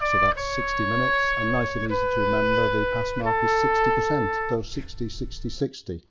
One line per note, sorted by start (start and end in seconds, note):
0.00 0.34 D5
0.36 1.89 C#5
1.89 3.24 B4
3.24 4.60 A4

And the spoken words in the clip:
so that's 60 minutes. And nice and easy to remember, the pass mark is 60%, so 60, 60, 60,